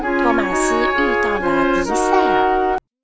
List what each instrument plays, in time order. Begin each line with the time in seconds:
0.00 bassoon C#4, clarinet F4, oboe G#4, flute G#5
0.28 oboe C#5
0.48 bassoon D#4, clarinet F#4
0.93 bassoon F4, clarinet G#4
1.39 bassoon C#4, clarinet F4, oboe C5
1.84 bassoon D#4, clarinet F#4, oboe A#4, flute F#5